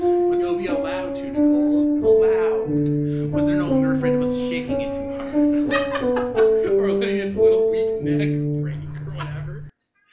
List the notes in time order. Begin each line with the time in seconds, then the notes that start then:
0.00 F4
0.68 C#4
1.34 D4
2.02 A3
2.65 D3
3.32 D4
3.68 C4
4.00 B3
4.68 C#4
5.32 D4
5.67 C#4
6.01 B3
6.34 A3
6.67 G3
7.35 A3
8.01 D3